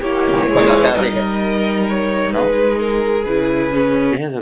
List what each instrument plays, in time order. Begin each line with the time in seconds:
0.00 cello A#3, viola E4, violin G4 C#5
0.46 cello G#3, violin G#4
0.91 cello G3, viola D#4, violin A#4 D#5
1.89 violin C#5
2.32 cello G#3, violin G#4 B4
2.78 violin A#4
3.24 cello C#3, viola E4, violin B4
3.73 viola C#4